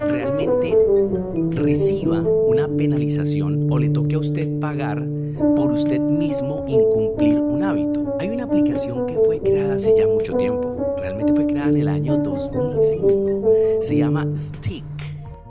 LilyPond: \new Staff \with { instrumentName = "tuba" } { \time 4/4 \tempo 4 = 134 d'8 cis'8 b8 a8 g8 fis8 e8 d8 | g8 e8 a4 d2~ | d1 | d'2 cis'4 a4 |
d'2 cis'4 d'8 cis'8 | b8 a8 g4 a4 b4 | cis'4 d'4 d4 d'8 cis'8 | b8 a8 g4 a4 d4 | }